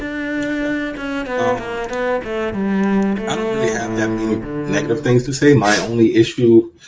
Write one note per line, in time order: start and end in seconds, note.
0.00 0.95 D4
0.96 1.26 C#4
1.26 1.57 B3
1.58 1.89 A#3
1.89 2.20 B3
2.24 2.53 A3
2.53 3.16 G3
3.17 3.78 A3
3.78 4.41 A2
4.42 5.05 D3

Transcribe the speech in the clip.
Yeah. Um, I don't really have that many negative things to say. My only issue,